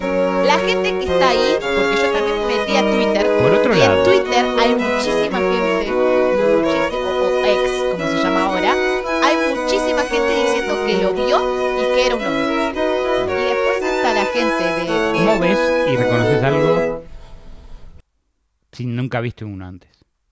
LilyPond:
<<
  \new Staff \with { instrumentName = "violin" } { \time 4/4 \tempo 4 = 113 cis''2 dis''4 f''4 | dis''2 b'4 cis''4 | dis''4 e''8 dis''8 cis''4 b'4~ | b'8 cis''8 dis''2 e''4 |
fis''4 gis''4 fis''2~ | fis''4 dis''2 e''4 | dis''4 cis''4 a''4 gis''4 | fis''8 gis''16 a''16 gis''4 fis''4 e''4 | }
  \new Staff \with { instrumentName = "violin" } { \time 4/4 ais'2 c''4 cis''4~ | cis''8 b'8 ais'4 gis'4 fis'4~ | fis'4 b'8 gis'8 ais'4 fis'4 | gis'8 ais'8 b'2~ b'8 ais'8 |
b'2. cis''8 b'8 | ais'4 b'2~ b'8 ais'8 | b'4 ais'4 b'2 | cis''4 b'4. a'8 gis'4 | }
  \new Staff \with { instrumentName = "horn" } { \time 4/4 cis'4 fis'2 gis'4~ | gis'4 dis'2 cis'4 | b2 fis'8 e'8 dis'4 | e'4 fis'2 e'4 |
fis'4 e'4 dis'4 cis'4 | fis'2. e'4 | fis'2. e'4~ | e'2 dis'4 b4 | }
  \new Staff \with { instrumentName = "bassoon" } { \time 4/4 fis2 f8 dis8 cis4 | gis4 g4 gis4 ais4 | b8 ais8 gis8 e8 fis4 b,4 | e4 b2 cis'4 |
dis'4 e'4 b4 ais4 | gis8 fis8 b2 cis'4 | dis'8 e'8 fis'4 dis'4 e'4 | a4 b4 b,4 e4 | }
>>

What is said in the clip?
La gente que está ahí, porque yo también me metí a Twitter. Por otro y lado. en Twitter hay muchísima gente, muchísimo, o, o ex, como se llama ahora, hay muchísima gente diciendo que lo vio y que era un ovni. Y después está la gente de... de- ¿cómo ves y reconoces algo si nunca viste uno antes?